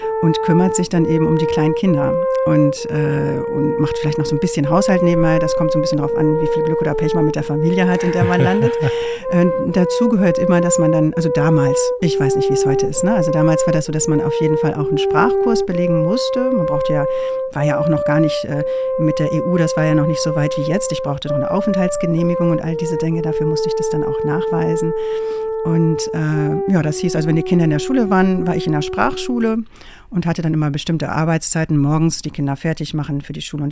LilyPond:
\new Staff \with { instrumentName = "horn" } { \time 4/4 \tempo 4 = 65 a'4 ais'4 c''4 ais'4~ | ais'4 c''4. ais'4 a'8 | ais'2 c''8 b'8 c''4 | b'4 g'4 c''4 ais'4 |
g'4 c''2 d''4 | c''2. d''4 | c''8 ais'8 a'2.~ | a'8 g'8 fis'2. | }